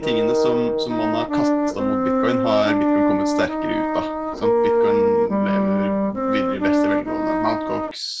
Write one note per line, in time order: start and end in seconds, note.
0.00 0.87 D#3
0.87 1.28 D#4
1.28 1.72 D4
1.76 2.64 C4
2.64 3.47 D4
3.47 4.36 D#4
4.41 5.28 A#3
5.28 6.13 G3
6.13 6.57 C4
6.59 7.03 D4
7.04 7.91 D#4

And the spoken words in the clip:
tingene som, som man har kasta mot bitcoin, har bitcoin kommet sterkere ut av. Sånn, Bitcoin lever videre i beste velgående. Mount Cox,